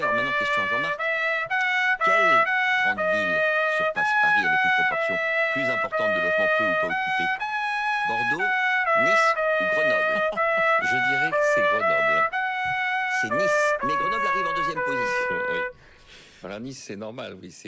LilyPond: \new Staff \with { instrumentName = "trumpet" } { \time 4/4 \tempo 4 = 122 d''2 e''4 fis''4 | e''4 fis''4 dis''2 | gis''4 fis''4 e''2 | dis''2 fis''4 gis''4~ |
gis''4 fis''4 e''4 dis''4~ | dis''4 e''4 fis''4 d''4 | e''4 fis''2 d''4 | cis''2 b'2 | }